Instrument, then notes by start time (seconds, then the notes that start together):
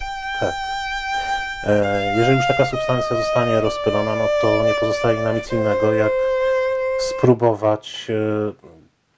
violin
0.00 G5
1.83 F5
2.73 D#5
3.64 D5
5.48 C5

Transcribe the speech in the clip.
Tak. E, Jeżeli już taka substancja zostanie rozpylona, no to nie pozostaje nam nic innego, jak spróbować e,